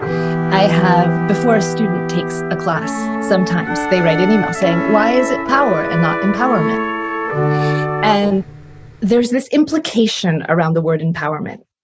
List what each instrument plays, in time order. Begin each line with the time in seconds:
0.00 double bass E3, saxophone B3, trumpet G4 E5
2.73 double bass A3, saxophone C#4, trumpet A4
3.64 saxophone D4, double bass D4, trumpet F#5
4.55 double bass C#4, saxophone E4, trumpet E5
5.46 double bass G#3, trumpet B4 D5
6.37 double bass A3, trumpet A4 C#5
7.29 double bass D3, saxophone F#4, trumpet D5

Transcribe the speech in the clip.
I have, before a student takes a class, sometimes they write an email saying, Why is it power and not empowerment? And there's this implication around the word empowerment.